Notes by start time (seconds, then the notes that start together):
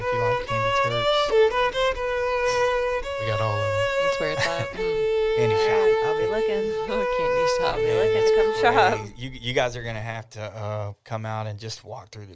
0.00 B4
0.47 C#5
0.90 D5
1.30 A4
1.50 B4
1.72 C5
1.95 B4
3.03 C#5
4.76 A4
6.88 B4
7.75 A4